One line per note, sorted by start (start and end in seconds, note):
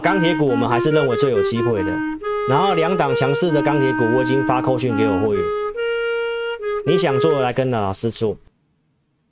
0.00 0.43 D#4
0.45 0.66 C#4
0.67 0.88 F4
0.88 1.08 A#4
1.08 1.29 G#4
1.32 1.52 G4
1.52 1.73 F4
1.73 2.16 D#4
2.21 3.04 G#4
3.04 3.45 A#4
3.45 4.84 D#4
4.84 5.28 C#4
5.30 5.74 G#4
5.74 6.59 A#4
6.59 6.81 G#4
6.83 7.04 G4
7.04 7.47 G#4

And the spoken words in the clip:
钢铁股我们还是认为最有机会的。然后两档强势的钢铁股，我已经发扣讯给我会员，你想做来跟老师做